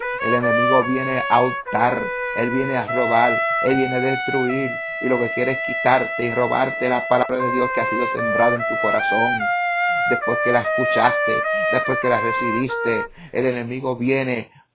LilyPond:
\new Staff \with { instrumentName = "trumpet" } { \time 4/4 \tempo 4 = 147 b'8 cis''8 d''4 cis''2 | b'2. e''4~ | e''4 fis''2 e''4~ | e''1~ |
e''2 c''2 | d''4 e''4 g''4 f''4~ | f''4 d''4 dis''4 d''4 | dis''4 d''8 c''4. ais'4 | }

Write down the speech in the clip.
El enemigo viene a hurtar, él viene a robar, él viene a destruir y lo que quiere es quitarte y robarte la palabra de Dios que ha sido sembrada en tu corazón. Después que la escuchaste, después que la recibiste, el enemigo viene